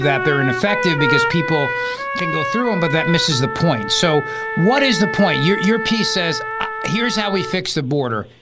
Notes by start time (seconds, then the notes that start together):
0.00 F#4
0.66 B4
0.98 A#4
1.30 B4
1.96 C#5
2.63 B4
3.30 A4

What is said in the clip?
that they're ineffective because people can go through them, but that misses the point. So, what is the point? Your, your piece says, uh, here's how we fix the border.